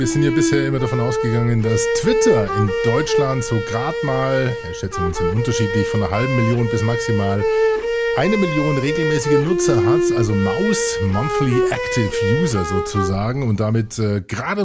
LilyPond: \new Staff \with { instrumentName = "viola" } { \time 4/4 \tempo 4 = 146 e'2 a'2 | ais'4 a'4 g'8 ais'4 a'8 | ais'1 | g'8 a'8 ais'2 c''4 |
ais'2 a'4 ais'4 | c''4. ais'4 a'8 f'4~ | f'4 ais'2 gis'4 | fis'8 b'4 ais'4 gis'4 g'8 | }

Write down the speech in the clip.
Wir sind ja bisher immer davon ausgegangen, dass Twitter in Deutschland so grad mal, ja, Schätzungen sind unterschiedlich, von einer halben Million bis maximal eine Million regelmäßige Nutzer hat, also Maus Monthly Active User sozusagen und damit äh, gerade